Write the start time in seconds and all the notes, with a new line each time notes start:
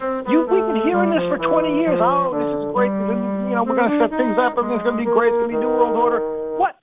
0.00 C4
0.25 B3
0.46 A3
0.92 G3
1.15 F3
1.37 E3
1.85 F3
2.30 D3
2.74 G3
3.64 C4
3.86 D4
4.10 D#4
4.61 G#3
5.03 A#3
5.50 D#3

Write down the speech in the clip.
You, we've been hearing this for 20 years. Oh, this is great. This is, you know, we're going to set things up. Everything's going to be great. It's going to be new world order. What?